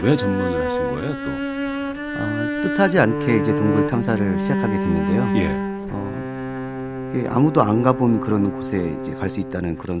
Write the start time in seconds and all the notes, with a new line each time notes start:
0.00 B3
0.98 C#4
1.95 D4
2.95 D3
3.91 G3
5.92 C3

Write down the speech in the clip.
왜 전문을 하신 거예요, 또? 아 뜻하지 않게 이제 동굴 탐사를 시작하게 됐는데요. 예. 어 아무도 안 가본 그런 곳에 이제 갈수 있다는 그런